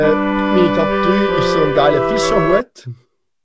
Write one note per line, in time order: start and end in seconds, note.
0.00 1.27 G3
0.00 0.87 D4
0.00 2.19 B4
0.00 1.74 D5
0.87 2.61 G4
1.27 1.70 F3
1.74 2.61 E3
1.74 2.61 E5
2.20 2.61 C#5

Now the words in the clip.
Äh, meine Top 3 ist so ein geiler Fischerhut.